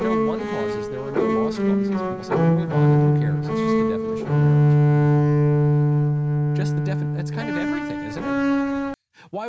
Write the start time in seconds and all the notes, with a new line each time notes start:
0.00 A3
0.38 G#3
1.19 A3
1.55 G3
1.92 F#3
2.34 E3
2.71 D3
3.49 A3
4.27 D3
7.39 D4
8.20 C#4